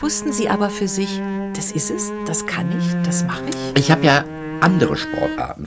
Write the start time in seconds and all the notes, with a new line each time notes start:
0.01 G#3
0.83 G3
1.67 G#3
2.50 F3
3.33 C3
3.73 C#3
4.17 D#3
4.98 D#4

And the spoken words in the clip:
wussten Sie aber für sich, das ist es, das kann ich, das mache ich? Ich habe ja andere Sportarten